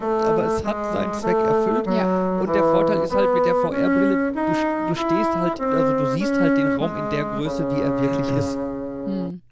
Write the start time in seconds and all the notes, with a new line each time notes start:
0.00 A3
0.63 G#3
1.21 A3
1.85 F#3
2.45 E3
3.09 B3
3.70 C#4
4.34 D#4
4.95 E4
5.58 C4
6.19 C#4
6.79 G#3
7.43 C#3